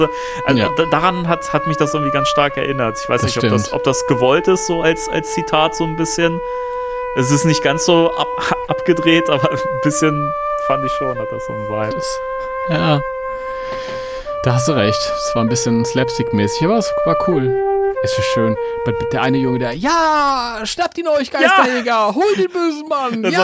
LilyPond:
\new Staff \with { instrumentName = "flute" } { \time 4/4 \tempo 4 = 97 b'2 cis''4 d''4 | cis''2 b'4 a'4~ | a'2 b'2~ | b'2 c''2 |
d''2 c''2~ | c''2. d''4~ | d''4 ais'2 d''4 | g'4 c''4 ais'2 | }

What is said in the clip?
du? Also Ja. da, daran hat, hat mich das irgendwie ganz stark erinnert. Ich weiß Das nicht, ob das, ob das gewollt ist, so als, als Zitat so ein bisschen. Es ist nicht ganz so ab, abgedreht, aber ein bisschen fand ich schon, hat das so ein Vibe. Das, ja. Da hast du recht. Es war ein bisschen slapstick-mäßig, aber es war cool. Ist ja schön. Der eine Junge, der, ja, schnappt ihn euch, Geisterjäger, hol den bösen Mann, Das ja.